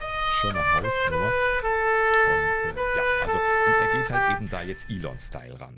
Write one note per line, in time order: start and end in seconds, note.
0.00 0.53 D#5
0.53 0.81 D5
0.83 1.10 C5
1.10 1.62 B4
1.62 2.72 A4
2.76 3.27 B4
3.27 4.09 A4
4.12 4.39 G4